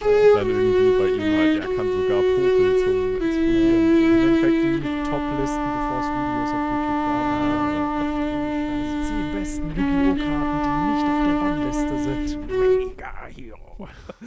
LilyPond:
\new Staff \with { instrumentName = "viola" } { \time 4/4 \tempo 4 = 149 gis'4 fis'2 dis'4 | fis'1 | e'1 | d'1~ |
d'1~ | d'1~ | d'16 cis'4 d'2~ d'8.~ | d'2. fis'4 | }